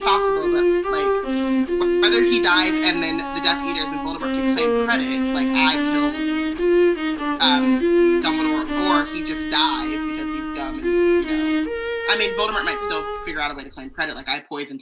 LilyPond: \new Staff \with { instrumentName = "viola" } { \time 4/4 \tempo 4 = 144 g'4 f'4 g'4 c'4 | f'2 dis'4 cis'4~ | cis'2 c'4 ais8. c'16~ | c'4.~ c'16 d'4 dis'4 f'16~ |
f'8. dis'8 d'8 c'4 f'4 dis'16~ | dis'8. d'4 dis'2~ dis'16~ | dis'2 f'4 dis'4 | ais'2 gis'2 | }